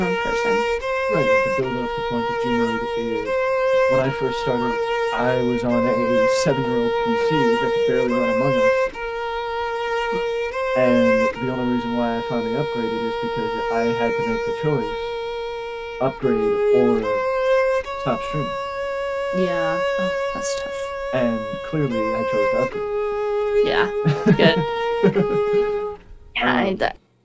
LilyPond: \new Staff \with { instrumentName = "violin" } { \time 4/4 \tempo 4 = 74 ais'4 c''4 ais'2 | c''4 ais'2 c''4 | ais'2 c''4 ais'4~ | ais'4 c''4 ais'2~ |
ais'1 | gis'4 c''4 cis''2~ | cis''2. c''4 | gis'2 ais'4 gis'4 | }